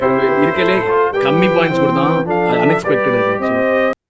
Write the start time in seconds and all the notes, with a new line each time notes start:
0.00 C4 E4 G4 C5
0.26 B3
0.55 A3 A4
0.86 F4
1.11 G3 G4 B4 G5
1.42 F3
1.69 E3 C4 C5
2.00 B4
2.25 F3 D4 A4 F5
2.53 E5
2.83 G3 G4 B4 D5
3.38 C4 C5 D#5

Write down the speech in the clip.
இருக்கலே கம்மி பாயிண்ட்ஸ் கொடுத்தான். அன்எக்ஸ்பெக்டட் அது ஆக்சுவலா